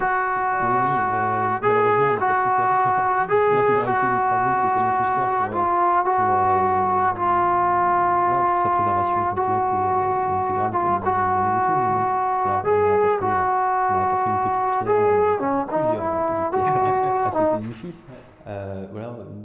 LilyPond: \new Staff \with { instrumentName = "trombone" } { \time 4/4 \tempo 4 = 109 fis'2. gis'4 | fis'2 gis'4 fis'4~ | fis'2 f'4 fis'4~ | fis'4 f'2.~ |
f'4 fis'2~ fis'8 f'8 | fis'2. gis'4 | fis'2. gis'4 | cis'8 dis'8 e'4 fis'4. dis'8 | }